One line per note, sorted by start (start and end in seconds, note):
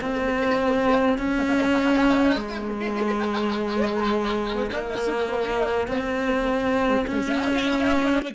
0.00 1.18 C4
1.18 2.35 C#4
2.35 4.71 G#3
4.71 5.87 A#3
5.87 7.05 C4
7.07 8.22 C#4